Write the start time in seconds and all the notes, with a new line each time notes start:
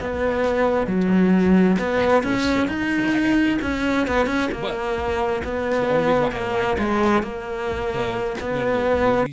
0.00 B3
0.86 F#3
1.79 B3
2.23 C#4
2.67 D#4
3.61 C#4
4.07 B3
4.26 C#4
4.51 A#3
5.43 B3
6.31 A#3
6.78 G#3
7.22 A#3
8.40 B3